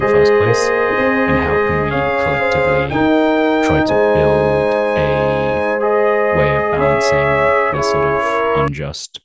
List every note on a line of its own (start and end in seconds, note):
0.00 0.45 G#3
0.00 2.89 G#4
0.00 1.89 C5
0.00 1.90 D#5
0.45 0.94 A#3
0.98 1.45 C4
1.45 1.93 G#3
1.89 2.90 C#4
1.89 2.38 C#5
1.89 2.87 F5
2.39 2.87 C5
2.89 3.87 D#4
2.89 5.80 D#4
2.89 3.87 A#4
2.89 3.86 G5
3.87 6.77 G#3
3.87 6.77 C5
3.87 5.81 G#5
5.80 7.73 G#4
5.80 6.79 D#5
6.77 8.68 C#4
6.77 7.73 C#5
6.77 7.73 E5
7.73 8.68 E4
7.73 8.21 G#4
7.73 8.68 C#5
8.22 8.68 A#4